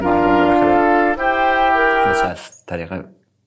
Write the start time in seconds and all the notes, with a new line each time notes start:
0.00 D4 F4 A#4 F5
0.60 A4
1.16 E4 G4 C5 G5
1.74 A#4